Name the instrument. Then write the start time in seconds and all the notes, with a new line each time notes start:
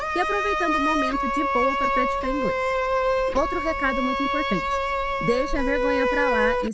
viola
0.00 D#5
1.12 C#5
2.22 C5
3.36 C#5
5.56 B4